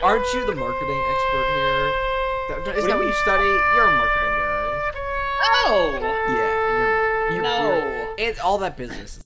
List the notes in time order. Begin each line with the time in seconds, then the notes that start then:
0.00 B4
0.56 C5
2.74 D5
4.94 C#5
6.00 A4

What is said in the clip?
Aren't you the marketing expert here? That, isn't you that what you study? You're a marketing guy. no, Yeah, you're marketing. You're, you're- no. it, all that business is